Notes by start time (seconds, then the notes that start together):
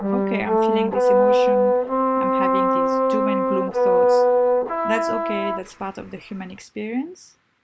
0.00 G3
0.44 A3
0.93 B3
1.87 C4
3.72 B3
4.68 E4